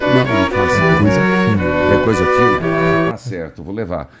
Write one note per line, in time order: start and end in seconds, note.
0.00 0.26 D4
0.00 0.28 D4
0.00 0.26 F#4
0.00 0.24 B4
0.24 0.51 C#4
0.24 0.50 E4
0.24 0.52 A#4
0.24 0.50 C#5
0.50 0.77 B3
0.50 0.76 F#4
0.50 1.05 B4
0.50 1.04 D5
0.77 1.00 E3
0.77 1.00 G4
1.00 1.52 F#3
1.00 1.26 C#4
1.00 1.55 A#4
1.00 1.57 C#5
1.30 1.56 F#4
1.55 2.07 B2
1.55 2.10 D4
1.55 2.07 F#4
1.55 2.10 B4
2.08 2.59 B3
2.08 2.61 F#4
2.08 2.60 B4
2.08 2.61 D5
2.59 3.11 E3
2.59 3.11 E4
2.59 3.11 G4
2.59 3.11 C#5